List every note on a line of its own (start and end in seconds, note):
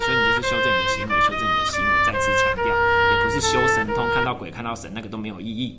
0.00 0.40 A#4
0.42 1.06 C5
1.09 1.30 D5
1.30 1.72 D#5
1.72 2.13 D5
2.13 2.55 C5
2.56 3.42 A#4
3.42 3.85 A4
3.88 4.27 A#4